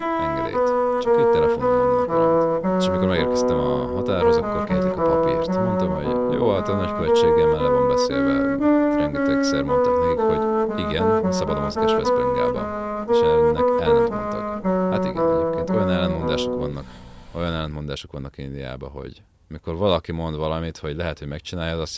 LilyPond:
\new Staff \with { instrumentName = "bassoon" } { \time 4/4 \tempo 4 = 115 e'4 b4 ais4 b4 | e4 fis4 b,2 | ais8 gis8 fis8 e4 fis4 b,8~ | b,8 gis4 ais4 b4 cis'8~ |
cis'8 d'4 cis'4 b4 a8~ | a8 gis8 a8 fis8 gis8 a8 b4 | gis4 ais4 b8 ais8 gis4 | fis4 e4 fis4 b,4 | }